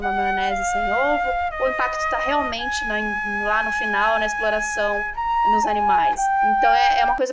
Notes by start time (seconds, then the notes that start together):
0.01 F#5
0.49 F5
1.51 D#5
2.58 G#5
5.14 A#5
5.63 G#5
6.16 G5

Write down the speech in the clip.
uma maionese sem ovo, o impacto está realmente na, lá no final, na exploração nos animais. Então é, é uma coisa